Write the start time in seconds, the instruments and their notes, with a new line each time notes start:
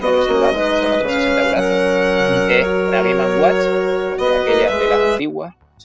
0.00 bassoon B3, horn B3, clarinet F#4, violin D#5
0.26 bassoon A#3, horn C#4
0.51 bassoon G#3, horn D#4, clarinet B4
1.02 bassoon C#3, horn C#4, violin F5
1.55 bassoon F#3, clarinet A#4, violin F#5
2.61 horn F#4, violin C#5
4.18 bassoon B3, clarinet B4, violin D#5
4.46 bassoon A#3
4.67 bassoon G#3, horn G#4, violin E5